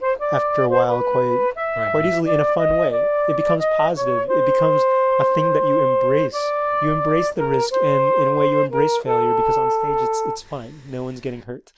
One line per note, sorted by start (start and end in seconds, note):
0.00 0.17 C5
0.18 0.68 D5
0.68 0.85 C5
0.85 1.53 B4
1.55 2.23 E5
2.23 2.56 D5
2.56 2.90 D#5
2.90 3.58 D5
3.58 3.92 D#5
3.93 4.26 C#5
4.26 6.31 C5
6.31 7.33 D5
7.35 7.70 A#4
7.70 8.69 C5
8.69 9.03 A#4
9.04 10.40 A4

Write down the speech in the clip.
after a while quite right, quite easily in a fun way. It becomes positive. It becomes a thing that you embrace. You embrace the risk and in a way you embrace failure because on stage it's it's fine. No one's getting hurt.